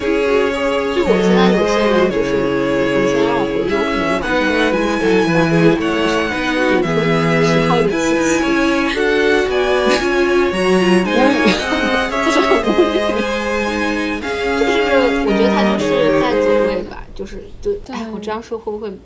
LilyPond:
<<
  \new Staff \with { instrumentName = "violin" } { \time 4/4 \tempo 4 = 114 cis''2 dis''2 | cis''2. e''4 | fis''4 gis''2 fis''4~ | fis''4 e''2 gis''4~ |
gis''4 fis''4 gis''2 | ais''4 gis''4 fis''4 e''4 | dis''4 gis''2 f''4~ | f''4 dis''4 cis''4 c''4 | }
  \new Staff \with { instrumentName = "violin" } { \time 4/4 gis'4 cis''2 c''4 | gis'1 | b'4. a'8 b'8 gis'8 cis''4 | b'8 fis'8 gis'2 b'4 |
cis''4 a'4 d''4 cis''4~ | cis''4 c''8 cis''8 dis''4 cis''4 | c''2. gis'4~ | gis'4 ais'4 gis'8 g'8 gis'4 | }
  \new Staff \with { instrumentName = "viola" } { \time 4/4 e'8 fis'8 gis'4 a'4 gis'8 fis'8 | e'1 | dis'4 e'2. | dis'4 b2 e'4~ |
e'4 fis'2 f'4 | fis'8 f'8 dis'4 gis'2~ | gis'2 dis'4 cis'4~ | cis'4. ais8 dis'2 | }
  \new Staff \with { instrumentName = "cello" } { \time 4/4 cis'2 fis4 gis4 | cis2. cis'4 | b8 a8 gis8 fis8 e4 a4 | b4 e2 e'8 dis'8 |
cis'4 d'4 b4 cis'4 | fis4 gis8 ais8 c'4 cis'4 | gis2. cis'4~ | cis'4 g4 dis4 gis4 | }
>>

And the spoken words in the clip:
对就我现在有些人，就是你你现在让我回忆，我可能都完全回忆不出来他当他演了个啥。比如说徐浩的七七，无语，就是很无语。就是我觉得他就是在走位吧，就是就对哎，我这样说会不会